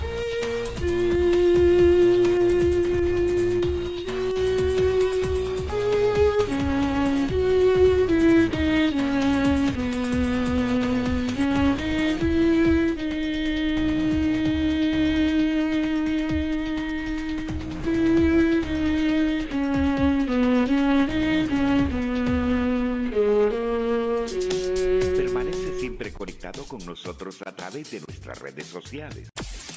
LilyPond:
\new Staff \with { instrumentName = "viola" } { \time 4/4 \tempo 4 = 74 ais'4 f'2.~ | f'4 fis'2 gis'4 | cis'4 fis'4 e'8 dis'8 cis'4 | b2 cis'8 dis'8 e'4 |
dis'1~ | dis'2 e'4 dis'4 | cis'4 b8 cis'8 dis'8 cis'8 b4~ | b8 gis8 ais4 fis2 | }